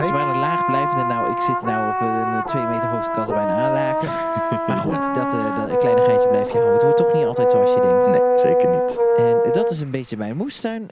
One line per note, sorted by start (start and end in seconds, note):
0.00 1.62 F4
1.64 2.45 F#4
2.47 3.28 E4
3.30 4.06 D#4
4.06 4.87 E4
4.90 5.68 C#4
5.68 6.49 B3
6.51 7.32 A#3
7.32 8.94 B3
8.94 9.75 A#3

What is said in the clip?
Het waren laagblijvende. Nou, ik zit nou op eh, een twee meter hoogte, kan ze bijna aanraken. Maar goed, dat, eh dat kleinigheidje blijf je houden. Het wordt toch niet altijd zoals je denkt. Nee, zeker niet. En dat is een beetje mijn moestuin.